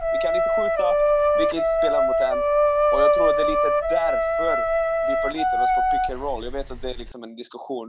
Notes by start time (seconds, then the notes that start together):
0.00 E5
0.76 D5
1.54 E5
2.30 D5
3.81 E5
5.35 F#5